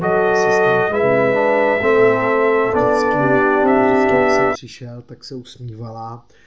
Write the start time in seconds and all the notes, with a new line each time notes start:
0.00 F#3 F#4 A4 D#5
0.88 G#3 E4 B4 E5
1.33 D4
1.81 A3 C4 A4
2.73 B3 D4 D5
3.18 G4
3.63 C4 E5
4.10 B3